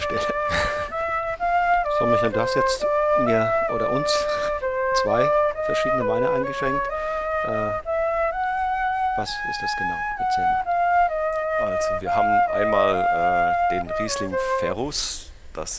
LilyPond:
\new Staff \with { instrumentName = "flute" } { \time 4/4 \tempo 4 = 130 d''2 e''4 f''4 | d''4 c''4 d''4 e''4 | d''2 c''4 d''4 | dis''4 b'4 cis''4 dis''4~ |
dis''4 e''4 fis''2 | gis''2 fis''4 f''4 | dis''2 f''4 dis''4 | f''2 dis''8 cis''8 c''4 | }